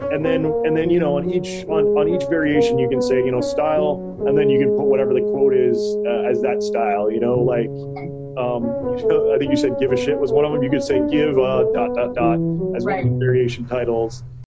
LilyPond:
\new Staff \with { instrumentName = "tuba" } { \time 4/4 \tempo 4 = 143 cis'8 c'8 ais4 f4 fis4 | gis4 cis'4 ais4 b4 | cis'4 fis4 gis2~ | gis1~ |
gis4. cis2~ cis8~ | cis8 cis'8 b8 a4 d'8 cis'8 b8 | cis'8 a8 b8 cis'8 d'8 b8 g8 a8 | b4 e4 fis4 b,4 | }